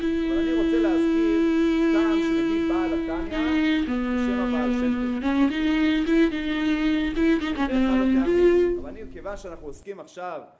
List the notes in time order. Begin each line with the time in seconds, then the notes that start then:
0.00 E4
3.31 D#4
3.87 B3
5.21 C#4
5.50 D#4
6.06 E4
6.31 D#4
7.16 E4
7.40 D#4
7.56 C#4
7.69 C4
8.24 F4